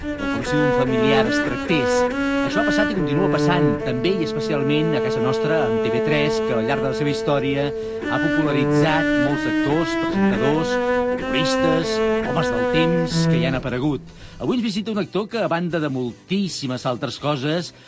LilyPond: \new Staff \with { instrumentName = "cello" } { \time 4/4 \tempo 4 = 142 d'8 cis'8 b4 a4 d'8 cis'8 | b4 cis'4 d'4 d4~ | d4 a2.~ | a1~ |
a2. d'4 | d4 d'4 dis'4 e'4 | g8 a8 b4. c'4. | a4 b2 e4 | }